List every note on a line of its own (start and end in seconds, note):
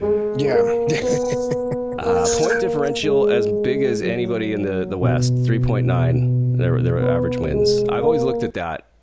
0.00 0.50 G#3
0.51 1.00 A#3
1.00 2.00 B3
2.03 3.01 A#3
3.01 4.00 G#3
4.00 5.00 F#3
5.01 6.99 B2
6.99 7.49 B3
7.52 8.00 G#3
8.00 8.50 A#3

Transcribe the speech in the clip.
Yeah. Uh, point differential as big as anybody in the, the West. 3.9, their, their average wins. I've always looked at that,